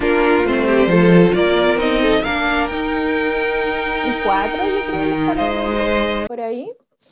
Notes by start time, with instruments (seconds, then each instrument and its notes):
0.00 cello A#3, viola D4, violin F4 A#4
0.44 cello A3, viola C4, violin C5
0.66 violin G4
0.87 cello F3, viola F4, violin A4
1.33 cello A#3, violin A#4 D5
1.76 cello C4, viola D#4, violin D#5
2.01 violin A4
2.23 cello A#3, viola D4, violin A#4 F5
2.67 cello D#4, viola D#4, violin G5
4.93 cello D#3
5.36 cello G#3, violin C5 D#5